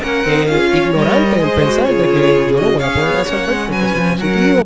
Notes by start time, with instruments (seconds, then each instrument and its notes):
0.00 cello A#3, viola C#4, violin A#4 F#5
0.23 cello C4, viola D#4
0.45 cello C#4, viola F4, violin G#4 F5
0.69 violin C#5
0.93 cello G3, viola A#4, violin D#5
1.39 cello G#3, viola G#4, violin C5
1.64 viola F#4
1.83 cello C#3, viola F4, violin G#4 C#5
2.55 viola F#4, violin D#5
2.77 cello C#4, viola G#4, violin C#5 F5
3.00 cello B3
3.24 cello A#3, viola C#4, violin F#5
3.48 cello G#3
3.69 cello F#3, violin B4 G#5
3.94 cello F3
4.17 cello F#3, violin A#4 F#5